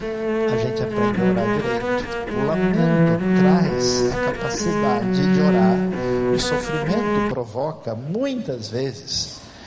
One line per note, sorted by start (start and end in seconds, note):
0.00 0.91 A3
0.91 1.14 G#3
1.16 1.38 F#3
1.38 1.60 G#3
1.60 1.80 A#3
1.80 2.03 B3
2.04 2.27 A#3
2.29 2.52 G#3
2.52 2.75 F#3
2.75 3.19 E3
3.19 3.65 F#3
3.67 4.12 B2
4.12 4.34 B3
4.35 4.58 A#3
4.58 5.01 G#3
5.01 5.92 F#3
5.94 6.40 B2
6.41 6.63 B3
6.63 6.86 A#3
6.87 7.31 G#3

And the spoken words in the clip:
a gente aprende a orar direito. O lamento traz a capacidade de orar, o sofrimento provoca muitas vezes